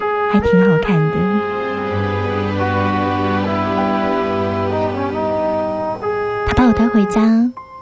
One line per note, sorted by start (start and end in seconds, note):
0.00 0.41 G#4
0.41 0.84 A#4
0.84 2.55 G#4
2.58 3.44 F#4
3.45 4.70 E4
4.70 4.92 D#4
4.93 5.13 C#4
5.13 5.99 D#4
6.02 7.30 G#4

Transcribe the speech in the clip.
还挺好看的。他把我带回家，